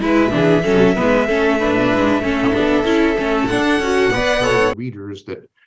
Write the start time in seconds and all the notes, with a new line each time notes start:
0.00 G#3 E4 B4 E5
0.29 E3 D4 G#4
0.64 F#3 C#4 A4
0.95 G#3 B3 B4
1.26 A3 C#4 A4
1.58 D4 B4
1.93 G#3
2.20 A3 C#4 A4
2.52 B3 D4
2.84 C#4 E4
3.17 A3 C#4
3.47 D4 F#5
3.79 C#4 F#4
4.10 B3 B4 D5
4.41 A4 C#5